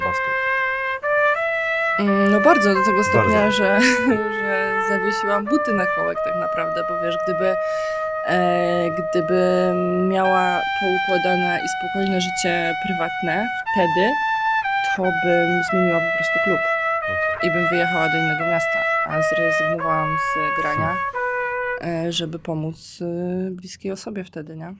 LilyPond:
\new Staff \with { instrumentName = "trumpet" } { \time 4/4 \tempo 4 = 88 c''4. d''8 e''4 d''4 | c''4 b'4 a'2 | d''4 dis''2.~ | dis''2. g''4~ |
g''4 fis''2. | a''4. g''8 fis''4 e''4~ | e''4 dis''8 e''8 fis''4 e''4 | dis''4 cis''2 b'4 | }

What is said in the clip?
basket? Mm, No bardzo, do tego stopnia, Bardzo. że, że zawiesiłam buty na kołek tak naprawdę, bo wiesz, gdyby, e, gdyby miała poukładane i spokojne życie prywatne wtedy, to bym zmieniła po prostu klub Okej. i bym wyjechała do innego miasta, a zrezygnowałam z grania, e, żeby pomóc e, bliskiej osobie wtedy, nie?